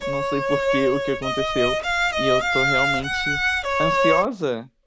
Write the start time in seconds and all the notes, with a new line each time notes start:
0.00 C#5
1.21 D#5
1.83 F5
2.12 D#5
2.40 F5
3.03 F#5
3.63 C#5